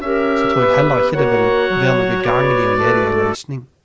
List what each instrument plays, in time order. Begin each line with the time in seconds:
0.00 bassoon C#4, clarinet G4 A#4, oboe E5
0.56 bassoon B3, clarinet B4
1.13 bassoon A#3, clarinet F#4 C#5, oboe F#5
1.69 bassoon F#3
2.24 bassoon B3, oboe D5
2.78 bassoon A3, clarinet B4
3.12 clarinet A4